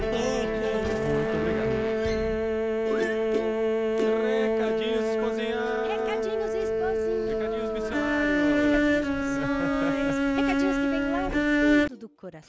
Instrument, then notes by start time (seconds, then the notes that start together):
cello
0.00 A3
7.92 D4
9.03 C#4
11.33 D4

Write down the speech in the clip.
Muito obrigado. Recadinhos, esposinha! Recadinhos esposinhos. Recadinhos missionários. Recadinhos de missões. recadinhos que vêm lá do fundo do coração.